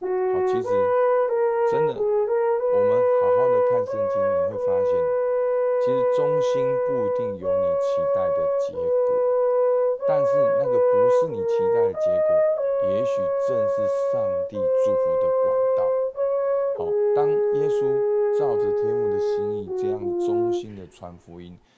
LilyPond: \new Staff \with { instrumentName = "horn" } { \time 4/4 \tempo 4 = 93 fis'4 b'4 ais'4 gis'8 ais'8 | b'2 cis''4 b'4~ | b'2.~ b'8 cis''8~ | cis''4. b'2 cis''8~ |
cis''8 b'4 ais'4 dis''4 cis''8~ | cis''2~ cis''8 c''4.~ | c''4 cis''4 gis'2~ | gis'2~ gis'8 fis'8 f'4 | }